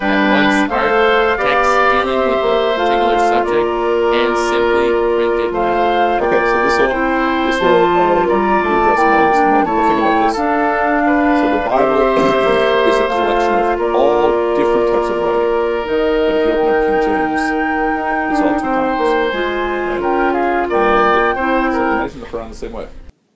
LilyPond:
<<
  \new Staff \with { instrumentName = "flute" } { \time 4/4 \tempo 4 = 87 g''4 f''2 e''4 | f''4 d''2. | f''4 g''2 a''4 | ais''8 a''8 g''4 a''8 g''8 f''4~ |
f''4 e''2 f''4 | d''2. dis''4 | g''1 | gis''4 g''8 f''8 g''2 | }
  \new Staff \with { instrumentName = "oboe" } { \time 4/4 b'4 c''4 d''4 c''4~ | c''4 ais'2. | c''4 d''4 c''2 | d''2 cis''4 a'4 |
b'4 c''2. | ais'1~ | ais'2. c''4~ | c''4 ais'8 gis'8 d''4 c''8 ais'8 | }
  \new Staff \with { instrumentName = "clarinet" } { \time 4/4 d'4 a'4 g'2 | f'1~ | f'2 e'4 f'4~ | f'4 e'8 d'8 e'4 d'4~ |
d'4 g'2 f'4~ | f'2. dis'4~ | dis'1 | f'2. e'4 | }
  \new Staff \with { instrumentName = "bassoon" } { \time 4/4 g4 a4 b4 c'8 ais8 | a4 ais2. | a4 ais4 c'4 f4 | g8 a8 ais4 a4 d'4~ |
d'4 c'4 ais4 a4 | ais2. dis4~ | dis2 dis'8 d'8 c'8 ais8 | gis4 cis'4 ais4 c'4 | }
>>